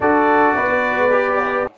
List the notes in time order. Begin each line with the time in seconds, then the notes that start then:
0.00 D4 F#4 A4 D5
0.55 B3 B4
1.10 G4